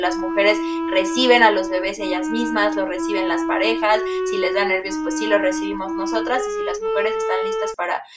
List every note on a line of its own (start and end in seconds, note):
0.00 1.94 E4
1.96 2.92 D#4
2.92 3.88 E4
3.88 4.83 F#4
4.83 5.80 D#4
5.82 6.30 E4
6.30 6.79 G#4
6.79 7.74 A4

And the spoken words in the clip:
las mujeres reciben a los bebés ellas mismas, lo reciben las parejas. Si les da nervios, pues sí lo recibimos nosotras. Y si las mujeres están listas para